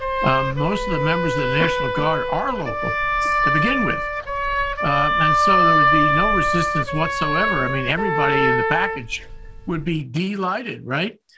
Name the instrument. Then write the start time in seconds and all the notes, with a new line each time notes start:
oboe
0.00 C5
0.56 B4
2.64 D5
4.25 C#5
4.76 D5
6.86 C#5
7.96 A4